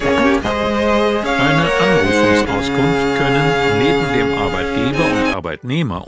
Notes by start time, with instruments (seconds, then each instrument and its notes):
0.00 cello A#3, viola C#4, violin G#4 C#5
0.22 violin G4
0.42 cello G#3, viola G#4, violin C5 D#5
1.23 cello C#4, violin C#5 F5
1.62 cello A#3, viola A#4, violin F#5
2.04 cello G#3, viola D#4, violin C5
2.45 cello C#3, viola C#4, violin G#4 F5
4.53 cello C#4
4.92 cello C4, viola D#4, violin G#5
5.13 violin F#5
5.25 violin G#5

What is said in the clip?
beantragen? Eine Anrufungsauskunft können neben dem Arbeitgeber und Arbeitnehmer